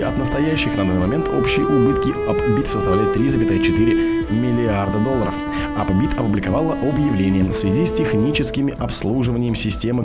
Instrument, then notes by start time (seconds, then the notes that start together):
viola
0.00 D4
1.05 G4
2.10 G#4
2.67 G4
3.18 E4
4.27 D4
6.41 C#4
7.49 A3